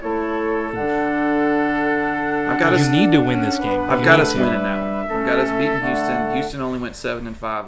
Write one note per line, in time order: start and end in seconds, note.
0.00 0.74 A3
0.00 0.72 E4
0.00 3.59 A4
0.00 0.72 C#5
0.73 2.90 D3
0.73 5.09 D4
0.73 4.35 F#5
2.90 3.26 D4
3.26 3.62 C#4
3.59 3.99 B3
3.59 5.03 B4
4.00 4.34 A3
4.34 5.06 G3
4.34 5.79 E5
5.08 5.78 A3
5.08 5.78 C#4
5.08 6.52 A4
5.78 6.50 D3
5.78 6.50 A3
5.78 6.52 F#5